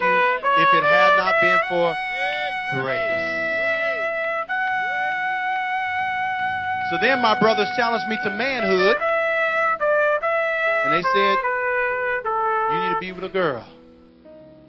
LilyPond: \new Staff \with { instrumentName = "trumpet" } { \time 4/4 \tempo 4 = 147 b'4 cis''4 d''4 e''4 | fis''2. e''4~ | e''2. fis''4~ | fis''1~ |
fis''1~ | fis''4 e''8 d''8 e''2 | d''4 e''2 c''4 | b'2 a'2 | }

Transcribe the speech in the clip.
you. If it had not been for grace. So then my brothers challenged me to manhood. And they said, You need to be with a girl.